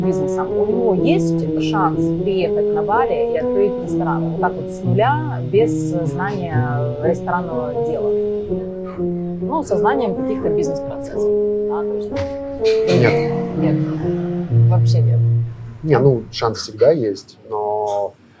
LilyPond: \new Staff \with { instrumentName = "tuba" } { \time 4/4 \tempo 4 = 124 fis4 gis8 fis8 e4 dis4 | e8 fis8 gis4 ais4 b4 | e4 fis4 b,4. dis8~ | dis8 cis4 b,4 fis4 b8 |
ais8 gis4 fis4 f4 fis8 | gis8 ais8 c'8 gis8 cis'4 gis4~ | gis4 cis'4 a4 ais4 | dis4 f4 ais,2 | }